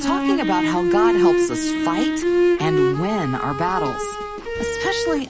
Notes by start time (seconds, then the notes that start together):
0.00 C#4
0.38 D#4
0.75 F4
1.48 D#4
2.21 F4
2.59 F#4
2.93 G#4
4.45 A#4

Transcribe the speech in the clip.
talking about how God helps us fight and win our battles, especially